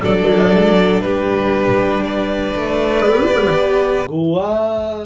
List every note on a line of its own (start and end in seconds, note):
0.00 1.02 F#3
0.00 3.07 D4
0.00 1.03 A4
0.00 1.01 D5
1.01 2.54 G3
1.01 2.05 G4
1.01 2.03 B4
2.04 4.07 B4
2.04 4.07 D5
2.55 3.05 A3
3.05 4.07 B3
3.05 4.07 G4